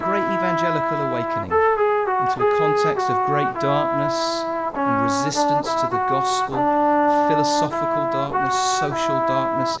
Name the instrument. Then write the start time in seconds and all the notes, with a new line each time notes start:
trombone
0.00 E4
1.50 A4
1.77 G#4
2.07 F#4
2.39 G#4
2.95 F#4
3.55 E4
4.75 C#4
5.33 D4
5.65 E4
5.91 F#4
6.55 D4
7.70 E4
8.32 F#4
8.90 E4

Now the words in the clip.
great evangelical awakening into a context of great darkness and resistance to the gospel, philosophical darkness, social darkness,